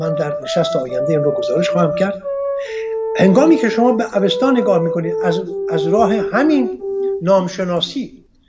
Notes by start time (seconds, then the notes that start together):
0.00 D5
0.42 E5
0.88 D5
2.21 C#5
2.65 A4
4.12 B4
5.01 A4
5.46 G4
6.33 F#4
6.79 G4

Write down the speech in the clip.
من در نشست آینده این رو گزارش خواهم کرد. هنگامی که شما به اوستا نگاه می‌کنید از, از راه همین نامشناسی